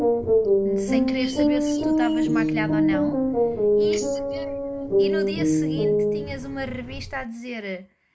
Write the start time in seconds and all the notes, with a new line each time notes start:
0.00 A#3
0.26 A3
0.44 G3
0.88 C4
1.35 D4
1.81 D#4
2.25 D#3
2.68 D#4
2.92 D4
3.11 C4
3.33 A#3
3.56 G#3
4.00 C#4
4.90 G3
5.37 D#3
5.76 G#3